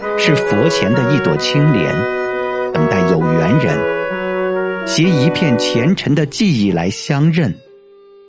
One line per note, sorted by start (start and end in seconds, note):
0.00 0.23 G#3
0.00 0.89 G#4
0.00 0.91 B4
0.00 0.44 D#5
0.23 0.45 F#3
0.44 0.91 E3
0.44 1.34 C#5
0.89 1.36 F#3
0.89 3.61 F#4
0.89 1.35 A#4
1.34 2.27 B2
1.34 2.71 B4
1.34 2.71 D#5
2.30 2.72 B3
2.72 3.18 A#3
2.72 3.17 C#5
2.72 3.17 E5
3.19 3.64 B3
3.19 4.54 B4
3.19 3.65 D#5
3.61 4.08 E3
3.61 4.06 G#4
3.61 5.01 C#5
4.08 4.99 F#3
4.08 4.77 F#4
4.54 5.00 A#4
4.81 5.03 E4
5.01 5.93 B2
5.01 5.95 D4
5.01 5.93 F#4
5.01 5.92 B4